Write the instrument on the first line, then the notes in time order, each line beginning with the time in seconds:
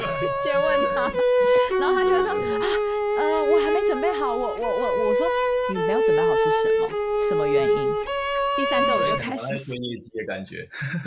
violin
0.00 C#5
1.14 B4
1.70 F#4
2.28 G#4
4.62 B4
5.74 A4
6.90 G#4
8.06 C#5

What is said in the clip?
直接问他，然后他就会说：“啊，呃，我还没准备好。我”我我我我说：“你没有准备好是什么？什么原因？”第三周我就开始做业绩的感觉，